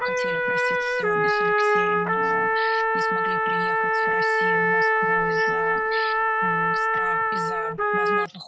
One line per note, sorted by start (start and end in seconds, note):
0.00 1.03 B4
1.03 2.06 G#4
2.07 7.76 A4
7.78 8.26 G#4